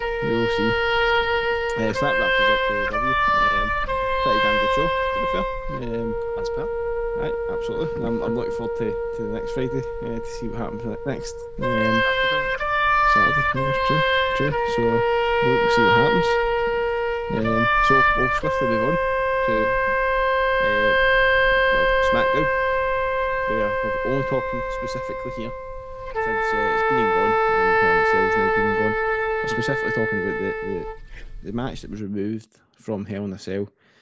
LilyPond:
\new Staff \with { instrumentName = "oboe" } { \time 4/4 \tempo 4 = 62 ais'2 c''4 d''4 | c''2 ais'2~ | ais'1 | c''4 d''4 c''4 ais'4~ |
ais'2 d''4 c''4~ | c''1~ | c''2. a'4~ | a'1 | }